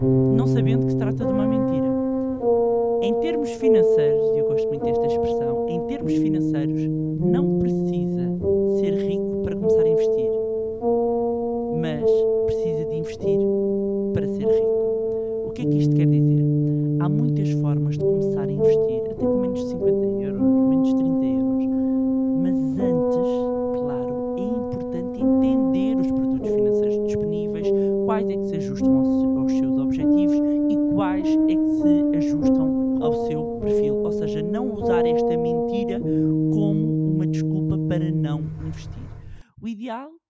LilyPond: \new Staff \with { instrumentName = "tuba" } { \time 4/4 \tempo 4 = 50 c4 c'4 ais4 a4 | ais4 dis4 f4 g4 | a4 ais4 a4 g4 | a4 d2 g8 a8 |
b8 g8 c'2 b4~ | b4 c'4 gis4 g4 | c'4 d'4 dis'8 d'8 c'8 ais8 | gis4 ais4 dis2 | }